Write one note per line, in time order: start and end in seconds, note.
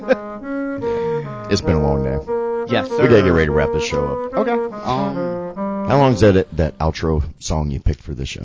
0.00 0.40 G#3
0.40 0.80 C#4
0.80 1.21 A#3
1.24 1.61 G#3
1.61 2.22 D#3
2.26 2.67 A#3
2.68 2.88 C4
2.88 3.06 A#3
3.06 3.47 G#3
3.47 3.88 A#3
3.89 4.30 B3
4.31 4.49 C4
4.49 4.69 A#3
4.70 4.91 G#3
4.95 5.12 G3
5.12 5.53 F3
5.55 5.95 G3
5.95 6.36 C3